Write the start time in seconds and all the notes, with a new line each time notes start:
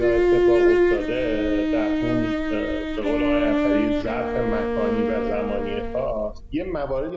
0.00 F4
0.98 D#4
3.03 D4
4.05 A#3